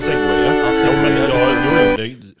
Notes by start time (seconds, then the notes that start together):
0.00 D4 F#4 A4 F#5
0.63 C#4 E4
1.31 B3 D4 B4 G5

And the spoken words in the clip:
segwaya. Ja, ja men segwaya jag, jo, jo, det,